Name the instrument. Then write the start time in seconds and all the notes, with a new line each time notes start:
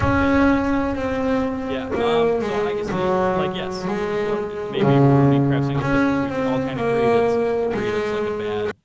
double bass
0.00 C#4
0.95 C4
1.94 A#3
2.41 G#3
2.90 F#3
3.87 G#3
4.82 C#3
5.81 C#4
6.29 C4
6.76 A#3
7.73 G#3